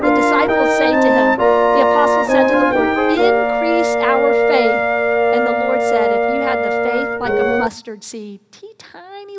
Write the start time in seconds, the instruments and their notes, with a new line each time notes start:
0.00 tuba D4, trombone F4, horn A#4, trumpet F5
0.47 tuba D#4, trombone D#4, trumpet G5
0.91 tuba C4, horn C5, trumpet A5
1.37 tuba A#3, trombone F4, horn D5, trumpet A#5
2.26 tuba C4, trombone D#4, horn C5, trumpet G#5
2.48 tuba D4, trombone F4
2.71 tuba D#4, trombone G4, horn A#4, trumpet G5
2.94 trombone G#4, horn C5
3.16 tuba A#3, trombone A#4, horn D5, trumpet F5
7.23 tuba G#3, horn C#5, trumpet F#5
7.46 tuba A#3
7.60 horn B4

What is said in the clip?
The disciples say to him, the apostle said to the Lord, Increase our faith. And the Lord said, If you had the faith like a mustard seed, tea tiny